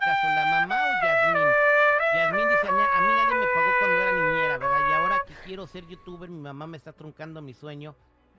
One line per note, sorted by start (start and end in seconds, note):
0.00 0.65 G5
0.69 1.01 F#5
1.01 1.34 E5
1.34 1.99 D5
1.99 2.32 E5
2.32 2.64 D5
2.67 3.30 C#5
3.30 4.60 B4
4.61 5.26 C#5